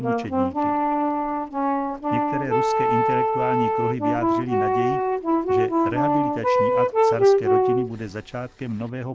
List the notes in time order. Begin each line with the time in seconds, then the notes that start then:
0.00 A#3
0.28 C4
0.51 D4
1.48 C#4
1.99 D4
2.47 A4
3.96 D4
4.18 E4
4.46 F#4
5.20 E4
5.44 F#4
5.68 E4
5.92 D4
6.42 B4
6.92 A4
7.16 G4
7.41 F#4